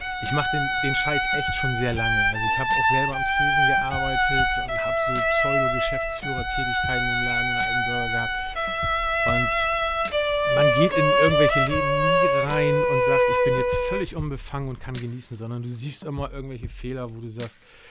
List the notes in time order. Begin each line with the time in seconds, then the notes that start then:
0.00 F#5
1.96 G5
2.34 A5
3.12 G5
3.90 F#5
4.67 E5
6.21 F#5
8.55 E5
10.11 D5
10.91 C#5
11.30 D5
11.49 E5
11.69 C#5
12.49 B4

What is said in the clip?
ich mache den, den Scheiß echt schon sehr lange. Also ich habe auch selber am Tresen gearbeitet und habe so Pseudo-Geschäftsführer-Tätigkeiten im Laden in Altenburger gehabt. Und man geht in irgendwelche Läden nie rein und sagt, ich bin jetzt völlig unbefangen und kann genießen, sondern du siehst immer irgendwelche Fehler, wo du sagst,